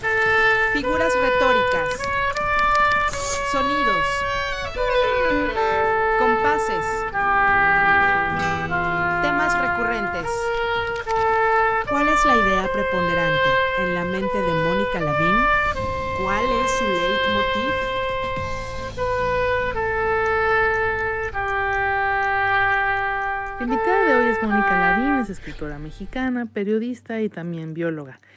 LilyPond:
\new Staff \with { instrumentName = "oboe" } { \time 4/4 \tempo 4 = 76 a'4 b'4. cis''8 d''4 | cis''2 b'4 a'4~ | a'4 g'2 f'4~ | f'4 ais'4 a'4 d''4 |
c''2 b'4 d''4 | c''1 | b'4 a'2 g'4~ | g'2 a'4 g'4 | }